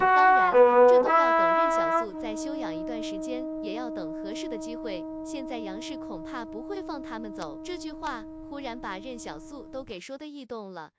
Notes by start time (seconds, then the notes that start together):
0.00 F#4
0.52 B3
1.07 E4
2.06 D#4